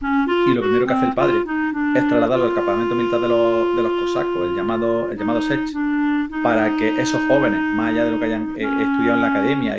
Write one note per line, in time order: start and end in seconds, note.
0.01 0.26 C#4
0.26 0.55 F4
0.58 0.84 F#4
0.84 1.13 C4
1.16 1.45 F4
1.45 1.72 D#4
1.72 2.29 D4
2.31 5.15 F4
5.15 5.71 D#4
5.71 6.28 D4
6.29 8.57 D#4
8.59 9.73 C#4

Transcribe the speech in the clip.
y lo primero que hace el padre es trasladarlo al campamento militar de los, de los cosacos, el llamado, el llamado Sech, para que esos jóvenes, más allá de lo que hayan eh, estudiado en la academia